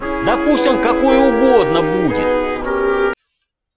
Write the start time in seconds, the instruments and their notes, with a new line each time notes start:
0.00 bassoon C#3, trombone C#4, viola E4, trumpet G#4
0.55 trombone B3
1.06 trombone A#3, trumpet G4
1.58 viola D#4
2.07 trombone B3, trumpet G#4
2.13 bassoon B2
2.62 trombone C#4, viola G4, trumpet A#4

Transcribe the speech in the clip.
Да пусть он какой угодно будет.